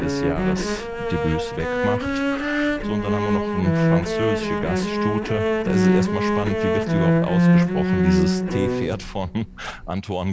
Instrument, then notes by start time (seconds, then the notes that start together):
cello
0.00 C#3
0.36 F#3
0.62 G#3
0.79 A#3
1.60 B3
2.00 C#4
2.39 D4
2.82 G#3
3.62 E3
4.04 A3
4.42 G#3
4.67 F#3
4.82 G#3
5.27 A3
5.65 F#3
6.05 G#3
6.48 A3
6.86 E3
7.28 F3
7.67 F#3
8.49 B2